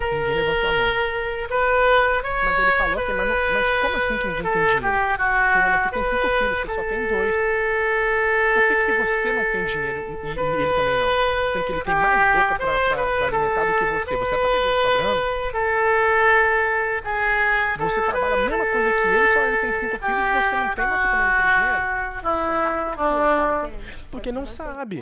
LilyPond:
\new Staff \with { instrumentName = "oboe" } { \time 4/4 \tempo 4 = 81 ais'2 b'4 cis''4 | b'2 a'8 g'8 fis'4 | b'4 a'2.~ | a'2 b'2 |
g'4 c''8 b'8 a'4 b'4~ | b'4 a'2 gis'4 | a'8 b'8 a'2 g'4 | fis'2 e'4 d'4 | }